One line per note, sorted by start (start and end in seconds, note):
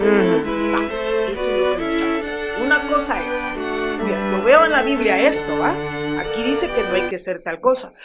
0.00 0.43 A3
0.00 0.43 C4
0.00 0.44 E4
0.00 0.44 A4
0.43 0.87 G#3
0.43 0.89 E4
0.43 0.89 B4
0.43 1.33 E5
0.89 1.34 A3
0.89 1.34 A4
0.89 1.33 C5
1.34 1.78 B3
1.34 1.77 F#4
1.34 1.77 B4
1.34 1.79 D5
1.77 2.20 C#4
1.77 2.21 E4
1.77 3.10 A4
1.77 2.22 E5
2.20 2.64 D4
2.20 4.90 D4
2.20 3.11 F#5
2.66 3.10 C#4
3.10 3.54 B3
3.10 3.55 B4
3.10 3.57 G5
3.54 3.98 A3
3.54 4.00 F#4
3.54 3.98 F#5
3.98 4.43 G3
3.98 4.45 B4
3.98 5.32 E5
4.43 5.32 A3
4.43 6.22 A4
4.90 5.32 C#4
5.32 6.23 D3
5.32 6.21 D4
5.32 6.65 F#5
6.21 6.66 A#3
6.21 6.66 A4
6.21 7.11 D5
6.66 7.10 B3
6.66 6.89 G4
6.66 7.11 G5
6.89 7.11 F4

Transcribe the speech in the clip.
Ujú. Va, eso es lo que no está correcto. Una cosa es, uy, yo veo en la Biblia esto, ¿va? Aquí dice que no hay que hacer tal cosa.